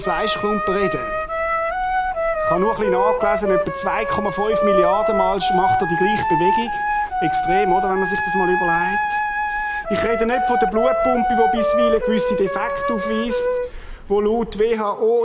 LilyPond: \new Staff \with { instrumentName = "flute" } { \time 4/4 \tempo 4 = 140 dis''2. e''4 | fis''4 e''8 dis''8 cis''8 b'4 e''8 | d''8 cis''2 d''4 e''8~ | e''8 fis''4 gis''4 a''4 gis''8~ |
gis''8 fis''2 gis''4.~ | gis''2. e''4 | fis''4 e''4 fis''4 d''4 | b'4 cis''2 b'4 | }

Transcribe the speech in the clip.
Fleischklumpen reden. Ich habe nur ein bisschen nachgelesen, etwa 2,5 Milliarden Mal macht er die gleiche Bewegung. Extrem, oder? Wenn man sich das mal überlegt. Ich rede nicht von der Blutpumpe, die bisweilen gewisse Defekte aufweist, wo laut WHO